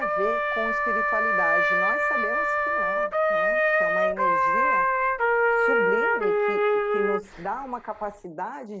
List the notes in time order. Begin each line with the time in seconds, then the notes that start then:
0.00 D5
3.11 D#5
4.17 C5
5.19 A#4
6.20 G#4